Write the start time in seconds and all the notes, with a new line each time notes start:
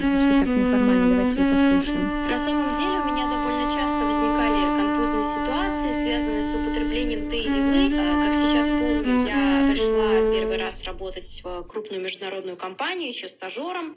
0.00 C#4
0.45 B3
1.36 C#4
1.86 D4
7.45 C#4
7.90 D4
9.04 B3
9.32 C#4
9.76 A3